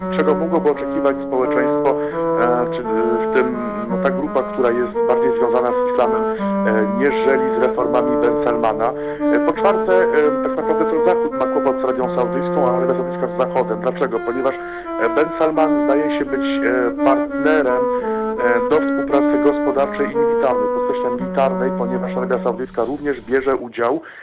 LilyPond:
\new Staff \with { instrumentName = "bassoon" } { \time 4/4 \tempo 4 = 85 fis4 cis4 d4 e4 | a4 gis8 fis8 gis4 ais4 | b8 a8 g4 a4 d4~ | d4 d'8 a8 ais8 c'8 a8 ais8 |
c'4 f2. | f'4 e'4 d'4 cis'4 | d'8 cis'8 b8 a8 b8 cis'8 d'4 | gis8 ais8 b4 fis2 | }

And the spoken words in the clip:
czego mogłoby oczekiwać społeczeństwo, e, czy e, w tym no, ta grupa, która jest bardziej związana z islamem, e, nieżeli z reformami Ben Salmana. E, Po czwarte, e, tak naprawdę to Zachód ma kłopot z Arabią Saudyjską, a Arabia Saudyjska z Zachodem. Dlaczego? Ponieważ e, Ben Salman zdaje się być e, partnerem e, do współpracy gospodarczej i militarnej, podkreślam militarnej, ponieważ Arabia Saudyjska również bierze udział